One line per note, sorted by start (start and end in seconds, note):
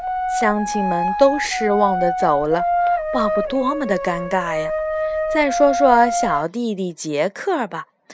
0.00 0.49 F#5
0.49 1.48 G#5
1.48 2.47 F#5
2.49 2.96 F5
2.96 3.46 D#5
3.46 4.44 C#5
4.44 5.42 D#5
5.44 6.42 F5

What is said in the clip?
乡亲们都失望的走了。鲍勃多么的尴尬呀！再说说小弟弟杰克吧，